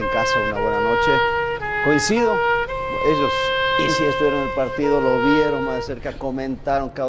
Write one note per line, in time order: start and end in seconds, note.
0.00 0.54 C5
0.55 1.60 A#4
1.60 2.13 G#4
2.15 2.67 A#4
2.67 4.81 C5
4.82 5.89 A#4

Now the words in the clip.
en casa, una buena noche. Coincido. Ellos, y si estuvieron en el partido, lo vieron más de cerca, comentaron cada